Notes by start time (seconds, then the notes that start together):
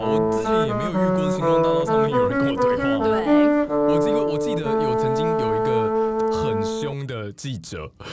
0.00 A2
0.43 A3
0.67 G#3
0.93 F#3
1.39 E3
1.85 A3
2.11 B3
2.29 C#4
2.56 B3
2.77 C#4
2.98 A3
3.25 D4
3.67 D3
4.63 A3